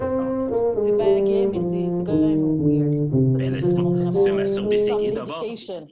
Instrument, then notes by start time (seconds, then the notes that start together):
tuba
0.00 C4
0.50 A#3
0.75 G#3
1.02 G3
1.54 F3
2.09 D#3
2.58 D3
3.12 C3
3.61 F3
4.13 G3
4.63 G#3